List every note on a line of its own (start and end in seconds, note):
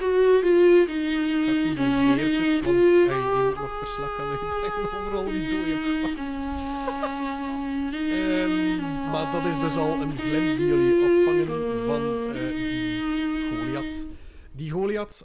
0.00 0.43 F#4
0.43 0.87 F4
0.87 1.75 D#4
1.76 2.17 C#4
2.17 2.61 D#4
2.65 3.09 F4
3.09 3.53 G4
3.55 5.27 G#4
5.27 6.15 D#4
6.16 7.93 C#4
7.93 8.78 D#4
8.78 10.11 C#4
10.18 10.58 D#4
10.58 11.46 F4
11.47 12.34 A#3
12.34 14.11 D#4